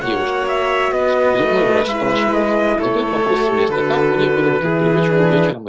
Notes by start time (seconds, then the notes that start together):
0.00 A#3 F#4 C#5 F#5
0.47 E5
0.91 B3 B4 D#5
1.42 A3
1.85 G#3 E4 E5
2.33 D#5
2.77 A3 A4 C#5
3.26 F#4
3.46 G4
3.68 D3 F#4 B4
4.60 E3 E4 G#4
5.09 D4